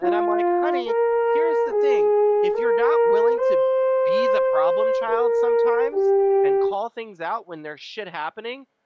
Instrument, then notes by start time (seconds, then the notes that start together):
horn
0.02 F4
0.86 A#4
1.71 G#4
2.54 A#4
3.38 C5
5.08 A#4
5.92 G4